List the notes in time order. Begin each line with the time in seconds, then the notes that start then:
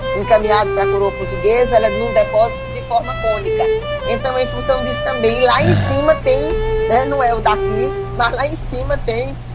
0.00 C5
0.23 B4
0.41 A4
0.62 G4
1.01 C5
3.03 E5
3.43 A4
3.81 D5
4.00 C5
4.19 D5
5.82 C#5
6.23 A4
7.43 G4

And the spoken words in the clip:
encaminhado para a coroa portuguesa, era num depósito de forma cônica. Então, em função disso também, lá em é. cima tem né? Não é o daqui, mas lá em cima tem